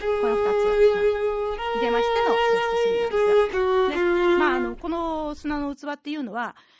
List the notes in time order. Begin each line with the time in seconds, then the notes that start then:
0.00 G#4
1.57 A#4
3.10 G#4
3.52 F#4
3.94 F4